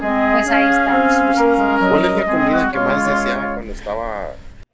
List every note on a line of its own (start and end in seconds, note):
0.00 0.44 G#3
0.00 0.43 C4
0.00 1.35 G#4
0.00 0.46 D#5
0.43 2.23 C#4
0.43 0.89 C#4
0.43 1.79 F5
0.90 1.35 C4
1.35 1.57 A#3
1.35 2.26 A#4
1.57 1.79 G#3
1.79 2.25 F#3
1.79 2.69 D#5
2.26 2.71 G#3
2.26 2.72 C4
2.26 2.50 G#4
2.52 2.73 F#4
2.71 3.61 C#3
2.71 3.63 G#3
2.71 3.63 F4
2.71 3.61 C#5